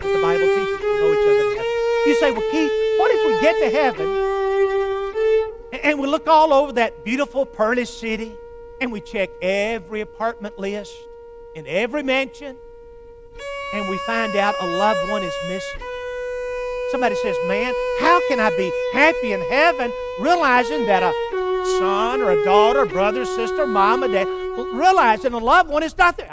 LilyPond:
\new Staff \with { instrumentName = "violin" } { \time 4/4 \tempo 4 = 76 g'4 gis'4 ais'4 a'4~ | a'4 g'4. a'8 ais'4~ | ais'1~ | ais'1~ |
ais'4 cis''2. | b'1~ | b'2 ais'4 fis'4 | gis'4 fis'2. | }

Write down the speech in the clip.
that the Bible teaches we'll know each other in heaven. You say, well, Keith, what if we get to heaven and we look all over that beautiful pearly city and we check every apartment list in every mansion and we find out a loved one is missing? Somebody says, Man, how can I be happy in heaven realizing that a son or a daughter, brother, sister, mom, or dad, realizing a loved one is not there?